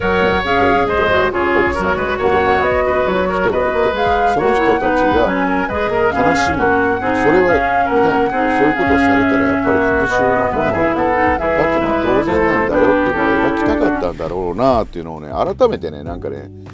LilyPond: <<
  \new Staff \with { instrumentName = "flute" } { \time 4/4 \tempo 4 = 137 fis''4 f''4 dis''4 cis''4~ | cis''4 fis''4 dis''4 cis''4 | dis''4 f''4 fis''2 | gis''4 dis''4 f''4 fis''4~ |
fis''4 f''4 fis''2 | f''4 e''2 dis''4 | e''4 fis''4 e''4. d''8 | c''4 b'4 a'2 | }
  \new Staff \with { instrumentName = "oboe" } { \time 4/4 cis''2 c''4 gis'4 | ais'8 b'8 cis''4. b'4 ais'8 | b'2 cis''4 b'4~ | b'8 ais'8 b'8 ais'8 gis'4 fis'4 |
gis'2 ais'4 gis'4~ | gis'2 fis'2 | b'8 gis'8 a'4 gis'4 b'4 | a'4 g'2~ g'8 fis'8 | }
  \new Staff \with { instrumentName = "clarinet" } { \time 4/4 ais'4 gis'4. fis'8 f'4 | fis'1~ | fis'4 gis'4 fis'8 e'8 dis'4 | cis'4 gis'4 cis'2 |
dis'4 cis'2 dis'4 | cis'2. b4~ | b8 e'4 dis'8 e'2~ | e'4 d'4 e'4. d'16 cis'16 | }
  \new Staff \with { instrumentName = "bassoon" } { \time 4/4 fis4 cis'4 gis4 cis4 | fis8 gis8 ais4 b4 fis4 | b8 ais8 gis4 ais4 b4 | fis4 gis8 ais8 b8 cis'8 ais4 |
c'4 cis'4 ais4 c'4 | cis'2 ais4 b4 | gis8 e8 b4 e4 gis4 | a4 b4 cis'4 d'4 | }
>>